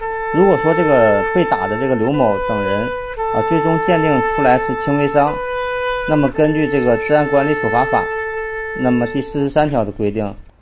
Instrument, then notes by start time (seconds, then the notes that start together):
oboe
0.00 A4
2.12 B4
3.17 A4
5.25 B4
6.33 A4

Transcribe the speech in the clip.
如果说这个被打的这个刘某等人啊，最终鉴定出来是轻微伤，那么根据这个治安管理处罚法，那么第四十三条的规定，